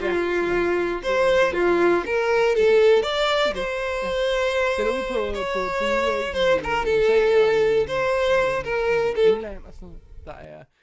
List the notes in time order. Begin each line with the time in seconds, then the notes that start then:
0.00 F4
1.02 C5
1.53 F4
2.06 A#4
2.55 A4
3.02 D5
3.55 C5
5.34 C#5
6.34 C5
6.63 A#4
6.85 A4
7.87 C5
8.63 A#4
9.15 A4